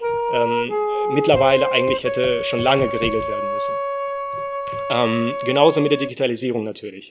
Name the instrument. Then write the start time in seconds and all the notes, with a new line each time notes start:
saxophone
0.00 A#4
0.66 G#4
1.32 C5
2.03 C#5